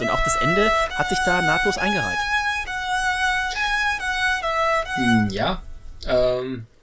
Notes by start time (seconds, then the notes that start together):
0.00 E5
0.90 F#5
1.77 G#5
2.66 F#5
3.55 G#5
3.99 F#5
4.42 E5
4.84 F#5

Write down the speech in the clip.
Und auch das Ende hat sich da nahtlos eingereiht. Ja, ähm,